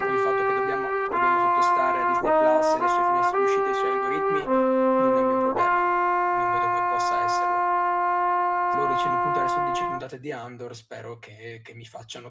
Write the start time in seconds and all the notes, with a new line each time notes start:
0.00 G4
1.12 F4
2.25 D#4
2.80 F4
3.33 G4
4.44 C4
5.57 F4